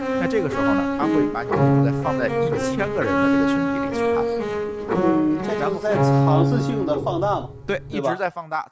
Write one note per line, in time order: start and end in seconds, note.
0.00 0.50 C4
0.52 1.01 C#4
1.01 1.51 G#3
1.55 2.03 C#3
2.03 2.27 C4
2.27 2.52 A#3
2.56 2.77 C4
2.77 3.03 G#3
3.03 3.91 C#4
3.92 4.39 A#3
4.39 4.90 G#3
4.94 5.43 F#3
5.43 5.93 G#3
5.94 6.95 C#3